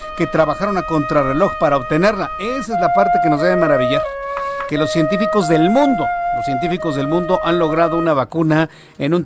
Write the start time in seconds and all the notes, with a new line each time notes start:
0.00 D#5
2.69 F5
3.36 D#5
4.03 C#5
4.73 D#5
5.40 F5
6.76 D#5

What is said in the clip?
que trabajaron a contrarreloj para obtenerla. Esa es la parte que nos debe maravillar que los científicos del mundo, los científicos del mundo han logrado una vacuna en un